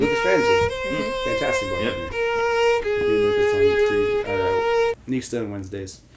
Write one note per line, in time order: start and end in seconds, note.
0.00 0.69 A#4
0.69 2.10 C5
2.11 2.82 A#4
2.83 4.24 G#4
4.25 4.94 A#4